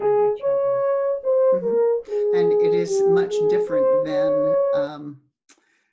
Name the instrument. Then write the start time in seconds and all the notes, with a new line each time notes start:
horn
0.00 G#4
0.40 C#5
1.23 C5
1.62 A#4
2.07 G#4
2.86 G4
3.27 G#4
3.67 C5
4.06 C#5